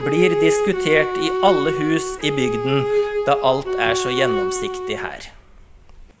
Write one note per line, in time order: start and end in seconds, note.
0.00 0.72 G#4
0.72 2.19 F#4
2.21 3.64 G#4
3.64 5.10 F#4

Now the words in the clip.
blir diskutert i alle hus i bygden, da alt er så gjennomsiktig her.